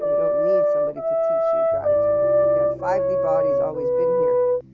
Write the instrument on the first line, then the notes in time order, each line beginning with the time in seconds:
horn
0.00 D5
0.96 E5
1.83 D5
2.78 C#5
3.73 B4